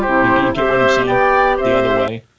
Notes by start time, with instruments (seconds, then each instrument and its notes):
0.00 bassoon C3, clarinet E4, oboe G4, flute C5
0.53 bassoon C4, clarinet G4, oboe C5, flute E5
1.06 bassoon B3, oboe D5, flute G5
1.57 bassoon C4, oboe C5, flute E5